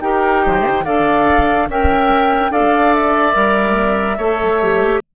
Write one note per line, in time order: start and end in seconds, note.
0.00 0.83 D#4
0.00 0.84 G4
0.00 0.45 A#4
0.00 0.84 G5
0.46 0.84 C5
0.84 1.68 D4
0.84 1.68 A4
0.84 1.68 D5
0.84 1.68 F5
1.68 2.49 C#4
1.68 2.51 A#4
1.68 2.51 E5
1.68 2.52 G5
2.49 3.33 D4
2.49 3.33 A4
2.49 4.17 D5
2.49 2.94 F5
2.94 5.00 E5
3.33 4.17 G3
3.33 4.16 A#4
4.17 5.00 A3
4.17 4.60 A4
4.17 5.00 C#5
4.61 5.00 G4